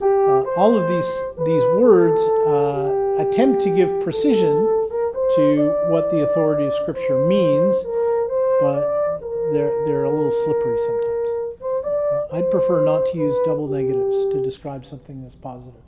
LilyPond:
\new Staff \with { instrumentName = "horn" } { \time 4/4 \tempo 4 = 132 g'4 c''2 b'4 | a'2 g'2~ | g'4 a'4.~ a'16 ais'8 c''8.~ | c''16 d''2. c''8.~ |
c''4~ c''16 ais'4 c''4 d''8.~ | d''16 ais'2.~ ais'8.~ | ais'4. c''8 d''4 c''4~ | c''4 b'4 g'2 | }